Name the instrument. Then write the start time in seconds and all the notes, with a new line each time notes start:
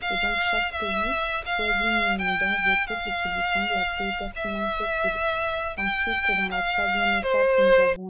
violin
0.01 F5
0.71 E5
1.45 F5
2.18 G5
2.87 F5
4.35 E5
5.76 G5
6.51 F5
7.22 C5